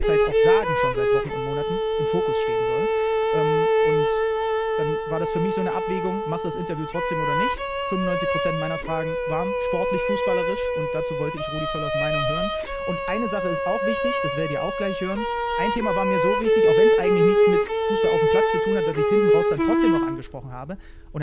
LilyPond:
\new Staff \with { instrumentName = "violin" } { \time 4/4 \tempo 4 = 95 gis'8 a'8 b'8 gis'8 a'2~ | a'1~ | a'2. b'4 | cis''2 b'2~ |
b'2 dis''2 | cis''1 | ais'4 b'4 a'4 gis'4 | a'2 gis'4 e'4 | }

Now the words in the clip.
Zeit auch sagen, schon seit Wochen und Monaten, im Fokus stehen soll. Ähm, und dann war das für mich so eine Abwägung, machst du das Interview trotzdem oder nicht? 95 Prozent meiner Fragen waren sportlich fußballerisch und dazu wollte ich Rudi Völlers Meinung hören. Und eine Sache ist auch wichtig, das werdet ihr auch gleich hören. Ein Thema war mir so wichtig, auch wenn es eigentlich nichts mit Fußball auf dem Platz zu tun hat, dass ich es hinten raus dann trotzdem noch angesprochen habe und